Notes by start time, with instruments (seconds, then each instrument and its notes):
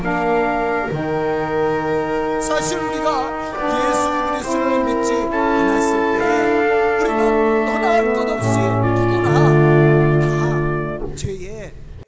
0.00 double bass A#3, saxophone D4, viola A#4, trumpet F5
0.91 double bass D#3, saxophone D#4, trumpet G5
2.66 double bass D#4
3.52 double bass B3, saxophone D4, viola D5
4.42 double bass C4, saxophone E4, viola C5
4.84 viola A#4
5.29 double bass C#4, viola A4, trumpet A5
6.19 double bass D4, trumpet F5
6.63 saxophone D4
7.07 double bass A3, trumpet E5
7.99 saxophone B3
8.38 double bass A2, saxophone C#4, viola G4
8.82 viola F4, trumpet D5
9.25 double bass D3, saxophone A3